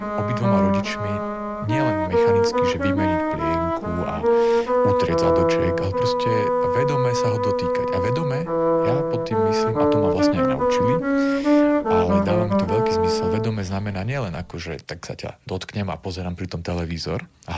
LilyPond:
\new Staff \with { instrumentName = "bassoon" } { \time 4/4 \tempo 4 = 142 gis4 g4 gis2 | dis'4 ais4 b8 cis'8 dis'4 | e'4 gis4 ais4 b4 | e2 b2~ |
b1 | e2 a4 d4 | d'8 c'8 b4 cis'4 d'4 | a8 g8 f8 g8 a2 | }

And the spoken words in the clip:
obidvoma rodičmi nielen mechanicky, že vymeniť plienku a utrieť zadoček, ale proste vedome sa ho dotýkať. A vedome, ja pod tým myslím, a to ma vlastne aj naučili, ale dáva mi to veľký zmysel. Vedome znamená nielen ako, že tak sa ťa dotknem a pozerám pri tom televízor a